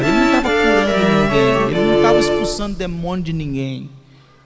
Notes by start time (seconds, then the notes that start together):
0.00 C#4 E4 E5 A5
0.43 D4 A4 D5 F5
0.86 G3 A#4 E5
1.27 A3 A4 C#5
1.53 G4
1.71 D3 F4 A4 D5